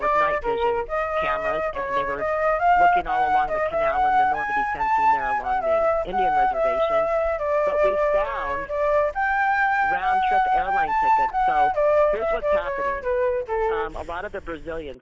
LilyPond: \new Staff \with { instrumentName = "flute" } { \time 4/4 \tempo 4 = 138 d''4 ais'4 dis''2 | cis''4 dis''4 f''4 fis''4 | dis''8 e''8 fis''4 gis''4 a''4 | gis''8 fis''8 e''4 fis''4 e''4~ |
e''4 d''2 cis''4 | d''4 g''2 fis''4~ | fis''8 g''8 a''4 fis''4 d''4 | e''8 d''8 cis''4 b'4 a'4 | }